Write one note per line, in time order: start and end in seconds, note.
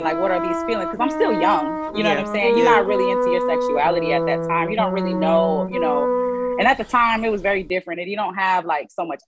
0.00 0.95 E4
0.98 1.92 D#4
1.92 2.39 G#3
2.40 2.84 A#3
2.84 3.79 B3
3.84 4.76 E3
4.76 5.70 F#3
5.70 6.65 B3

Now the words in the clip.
Mhm. Like, what are these feelings? Because I'm still young. You know what I'm saying? You're yeah. not really into your sexuality at that time. You don't really know, you know. And at the time, it was very different, and you don't have like so much